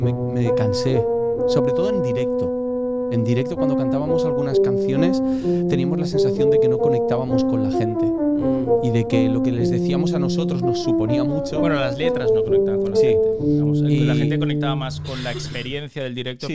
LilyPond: \new Staff \with { instrumentName = "tuba" } { \time 4/4 \tempo 4 = 130 b,4 b4 ais4 b4~ | b2.~ b8. c'16~ | c'8. b4 g4 c'4 f16~ | f4~ f16 g8 a4 ais4 c'16~ |
c'8. f'8 e'8 d'8 c'8 ais4 c'16~ | c'8. f2~ f16 f'8 e'8 | d'8 cis'8 d'8 cis'8 b8 a8 g4 | a4 d2. | }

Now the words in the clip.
me, me cansé, sobre todo en directo. En directo, cuando cantábamos algunas canciones, teníamos la sensación de que no conectábamos con la gente Mm. y de que lo que les decíamos a nosotros nos suponía mucho. Bueno, las letras no conectaban con la Sí. gente. Vamos, Y- La gente conectaba más con la experiencia del directo, Sí.